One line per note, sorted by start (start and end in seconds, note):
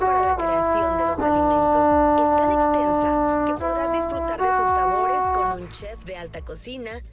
0.00 0.38 F#4
0.38 1.18 E4
1.20 3.59 D4
3.59 4.39 E4
4.39 5.59 F#4